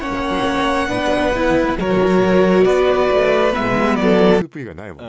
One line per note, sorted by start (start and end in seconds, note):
0.00 0.88 A#3
0.00 0.88 C#4
0.00 0.88 C#5
0.00 1.76 F#5
0.88 1.76 B3
0.88 1.32 D4
0.88 1.77 B4
1.35 1.78 E4
1.78 2.65 F#3
1.78 3.50 F#4
1.78 2.64 A#4
1.78 2.63 C#5
2.63 3.09 B3
2.63 3.97 B4
2.63 3.52 D5
3.10 3.54 A3
3.50 4.38 B3
3.50 3.95 E5
3.56 3.99 G#3
3.95 4.42 F#3
3.95 4.40 D5
4.02 4.42 A4